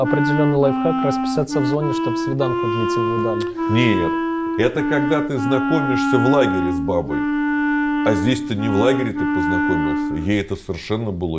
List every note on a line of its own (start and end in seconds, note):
0.00 0.57 D4
0.57 1.45 C4
1.46 1.76 D4
1.78 2.36 E4
2.37 3.53 F4
3.53 4.71 E4
4.72 5.30 D4
5.30 7.05 C#4
7.05 8.52 D4
8.53 9.11 C#4
9.11 10.29 D4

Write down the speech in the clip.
определенный лайфхак, расписаться в зоне, чтобы свиданку длительную дали. Нет, это когда ты знакомишься в лагере с бабой. А здесь-то не в лагере ты познакомился. Ей это совершенно было